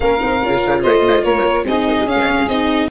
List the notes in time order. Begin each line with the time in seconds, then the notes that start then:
0.00 A#3 C#4 A#4 F5
0.20 C4 D#4
0.42 C#4 F4
0.81 A3 C5 D#5
1.23 A#3 A#4 C#5
1.64 C4 D#4 G#4 D#5
2.04 C#4 F5
2.47 C4 D#4 D#5